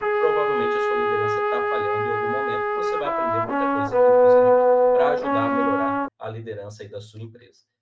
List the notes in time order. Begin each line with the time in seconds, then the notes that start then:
0.01 G#4
3.04 E4
3.49 C#4
3.91 B3
5.22 C#4